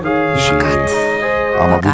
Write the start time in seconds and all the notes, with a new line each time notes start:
0.00 D#3 G#4 C#5 F5
0.34 C#3
0.62 G#3 D#5
0.91 D#4
1.21 G#4 C5
1.52 F#4